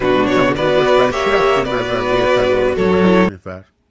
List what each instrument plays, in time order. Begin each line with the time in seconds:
0.00 cello B2, viola D4, violin F#4 B4
0.26 violin C#5
0.56 cello B3, viola F#4, violin B4 D5
1.10 cello A#3, viola G4, violin C#5 E5
1.64 cello B3, viola F#4, violin B4 D5
2.75 cello F#3, violin A4 C#5
3.04 viola E4